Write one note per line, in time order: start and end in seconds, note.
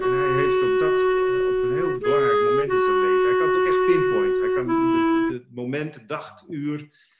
0.00 2.00 F#4
2.00 2.66 G#4
2.66 4.65 F#4
4.65 5.31 E4